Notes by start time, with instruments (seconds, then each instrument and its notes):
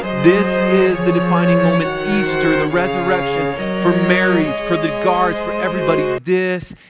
0.00 cello F#3, viola G#4, violin C5 D#5
0.91 cello F3, violin C#5
1.81 cello D#3, viola F#4, violin F#5
2.25 violin C5
2.67 cello C#3, viola G#4, violin C#5 F5
3.56 cello F#3, viola A#4, violin D#5
4.44 cello G#3, viola G#4
5.32 violin C5
5.77 viola F#4